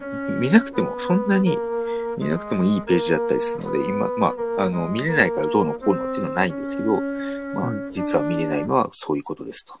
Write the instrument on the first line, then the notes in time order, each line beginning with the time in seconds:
bassoon
0.00 C#4
0.73 B3
1.45 A#3
2.20 G#3
2.86 A#3
3.64 B3
4.36 A#3
4.71 G#3
5.07 A#3
5.80 C4
6.47 C#4
7.96 D4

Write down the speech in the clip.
見なくても、そんなに見なくてもいいページだったりするので、今、まあ、あの、見れないからどうのこうのっていうのはないんですけど、まあうん、実は見れないのはそういうことですと。